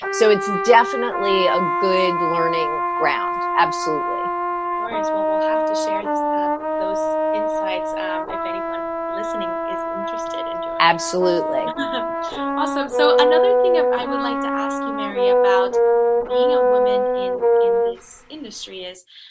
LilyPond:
\new Staff \with { instrumentName = "trombone" } { \time 4/4 \tempo 4 = 107 g'2 f'2~ | f'1~ | f'8. dis'2 d'4 dis'16~ | dis'2~ dis'8. e'4~ e'16~ |
e'1 | dis'4 e'4 cis'4 b4~ | b4 cis'2 b4 | ais4 b2 ais4 | }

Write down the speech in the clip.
So it's definitely a good learning ground. Absolutely. Of course. Well, we'll have to share uh, those insights um, if anyone listening is interested in joining. Absolutely. awesome. So another thing I would like to ask you, Mary, about being a woman in in this industry is